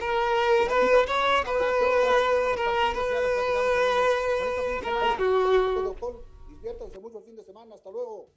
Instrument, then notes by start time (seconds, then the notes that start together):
violin
0.00 A#4
0.68 B4
1.07 C#5
1.46 B4
2.56 A#4
2.94 B4
4.83 A#4
5.18 F#4